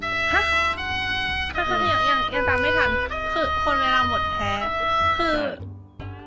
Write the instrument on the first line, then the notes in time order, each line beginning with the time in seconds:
oboe
0.01 E5
0.76 F#5
1.54 D#5
2.32 B4
3.10 D#5
4.60 E5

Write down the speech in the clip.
ฮะฮะฮะเออยังยังยังตามไม่ทันคือคนเวลาหมดแพ้คือใช่